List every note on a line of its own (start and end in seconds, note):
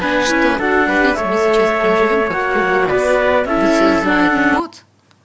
0.00 0.29 B3
0.00 0.27 D4
0.00 0.58 B4
0.00 0.59 G#5
0.27 0.58 C#4
0.27 0.56 E4
0.58 1.16 D4
0.58 0.87 F#4
0.58 0.87 A4
0.58 1.13 F#5
0.87 1.16 G4
0.87 1.16 B4
1.13 2.31 A3
1.13 2.30 A4
1.13 2.88 C#5
1.13 2.28 E5
2.30 2.89 A#3
2.30 3.46 F#4
2.30 2.88 F#5
2.88 3.45 B3
2.88 3.46 B4
2.88 3.45 D5
3.45 4.02 C#4
3.45 4.04 E4
3.45 4.60 A4
3.45 4.02 E5
4.04 4.31 D4
4.04 4.60 D4
4.04 4.60 F#5
4.31 4.60 C#4